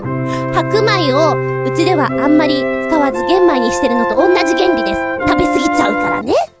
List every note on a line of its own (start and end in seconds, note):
0.00 2.06 C3
0.00 2.10 C4
0.00 1.03 E4
0.00 2.08 C5
1.04 2.08 G4
2.06 3.09 C4
2.06 3.13 G4
2.06 5.72 C5
2.06 3.11 E5
3.12 4.14 F4
3.12 4.17 A5
4.14 5.18 E4
4.14 5.19 G5
5.19 6.21 D4
5.19 6.21 F4
5.19 6.21 F5
5.72 6.21 B4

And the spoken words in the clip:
白米を、うちではあんまり使わず玄米にしてるのと同じ原理です。食べ過ぎちゃうからね。